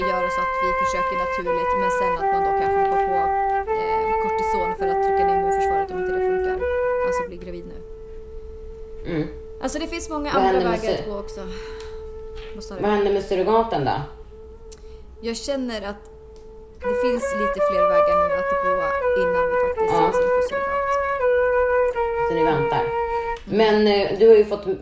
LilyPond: \new Staff \with { instrumentName = "flute" } { \time 4/4 \tempo 4 = 82 c''2 b'4 g'4~ | g'4 a'4. g'4. | fis'4 b'4 a'2~ | a'1~ |
a'1~ | a'2. b'8 cis''8 | d''4 cis''4 b'4 a'8 b'8 | cis''4 b'4 ais'2 | }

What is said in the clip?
vi göra så att vi försöker naturligt men sen att man då kanske hoppar på eh, kortison för att trycka ner immunförsvaret om inte det funkar. Alltså bli gravid nu. Mm. Alltså det finns många Vad andra händer med vägar sy- att gå också. Vad sa du? Vad händer med surrogaten då? Jag känner att det finns lite fler vägar nu att gå innan vi faktiskt Ja. ger oss in på surrogat. Så ni väntar. Men eh, du har ju fått,